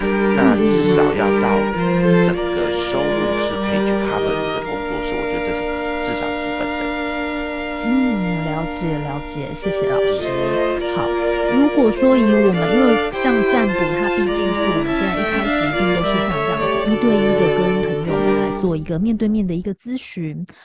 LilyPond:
<<
  \new Staff \with { instrumentName = "violin" } { \time 4/4 \tempo 4 = 103 ais'4 a'4 ais'4 c''4 | d''2. dis''4 | f''1~ | f''1~ |
f''8 d''4 dis''4 d''4.~ | d''8 c''4 f''4 g''4 a''8~ | a''8 ais''4 a''8 g''8 f''4 e''8~ | e''8 d''2~ d''8 ais'4 | }
  \new Staff \with { instrumentName = "violin" } { \time 4/4 g'4. fis'8 g'8 ais'4 a'8 | ais'1~ | ais'1~ | ais'1~ |
ais'4. c''4 ais'4.~ | ais'8 c''4 d''4 c''4.~ | c''8 d''4 e''4. d''4 | cis''4 a'2 g'4 | }
  \new Staff \with { instrumentName = "viola" } { \time 4/4 d'2. f'4~ | f'2 g'2 | d'1~ | d'1~ |
d'8 g'4 f'2~ f'8~ | f'4 g'8 a'4 g'4 f'8~ | f'4 e'4 d'16 cis'16 d'8 f'8 ais'8 | a'8 g'8 fis'2 d'4 | }
  \new Staff \with { instrumentName = "cello" } { \time 4/4 g4 d4 g4 f4 | ais4 gis4 g4 dis4 | ais1~ | ais1~ |
ais4. a4 ais4.~ | ais8 a4 d'4 e'4 f'8~ | f'8 gis4 cis'8 a8 d'8 ais8 g8 | a4 d2 g4 | }
>>